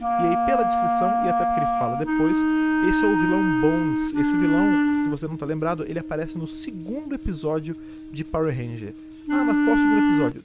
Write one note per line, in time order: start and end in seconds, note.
0.00 2.03 A#3
2.03 4.10 D#4
4.11 5.14 D4
5.14 9.26 D#4
9.26 10.30 D4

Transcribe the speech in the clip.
E aí, pela descrição, e até porque ele fala depois, esse é o vilão Bones. Esse vilão, se você não tá lembrado, ele aparece no segundo episódio de Power Ranger. Ah, mas qual é o segundo episódio?